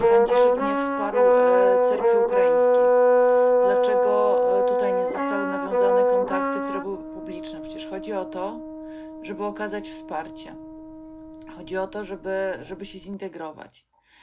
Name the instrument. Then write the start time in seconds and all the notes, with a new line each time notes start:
trombone
0.00 A#3
0.28 B3
0.57 C#4
1.12 B3
2.00 A#3
2.29 B3
5.15 C#4
5.69 B3
6.28 C#4
6.85 D#4